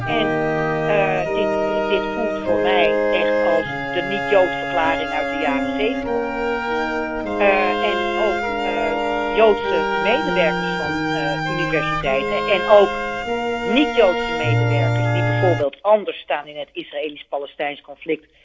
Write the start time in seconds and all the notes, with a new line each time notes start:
0.00 D#3 A#3 G4 D#5
1.24 G3 D#4 A#4
2.44 G#3 G#4 C5
3.64 C#3 C#4 F5
4.83 C#4
5.45 C4
6.03 A#3 A#4 G5
6.67 D#4
7.23 G#3 C5 F5
7.83 F4
8.42 D4 A#4
9.63 G3 D#4 G5
10.21 F3
10.84 D#3
11.44 C5
11.73 D5
12.02 G#3 C5 F5
13.24 A#3 A#4
14.43 A#2 D4
15.03 G#4